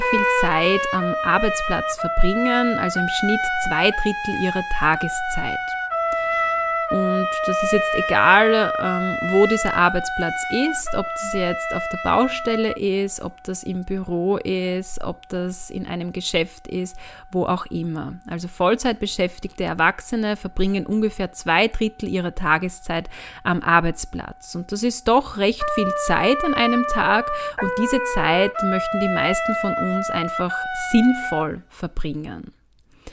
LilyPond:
\new Staff \with { instrumentName = "trumpet" } { \time 4/4 \tempo 4 = 61 b'8 cis''8 dis''4 e''4 fis''4 | gis''4 fis''4 e''4 dis''4~ | dis''4 e''4 fis''4 e''4~ | e''4 fis''2.~ |
fis''1~ | fis''1~ | fis''2 d''2 | b'4 e''2 fis''4 | }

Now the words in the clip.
viel Zeit am Arbeitsplatz verbringen, also im Schnitt zwei Drittel ihrer Tageszeit. Und das ist jetzt egal, ähm, wo dieser Arbeitsplatz ist, ob das jetzt auf der Baustelle ist, ob das im Büro ist, ob das in einem Geschäft ist, wo auch immer. Also Vollzeitbeschäftigte Erwachsene verbringen ungefähr zwei Drittel ihrer Tageszeit am Arbeitsplatz. Und das ist doch recht viel Zeit an einem Tag und diese Zeit möchten die meisten von uns einfach sinnvoll verbringen.